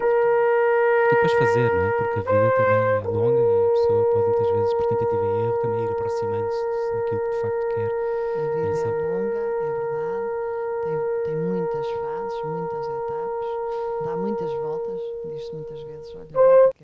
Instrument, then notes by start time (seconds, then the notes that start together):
horn
0.00 A#4
2.26 C5
3.04 A#4
16.34 C5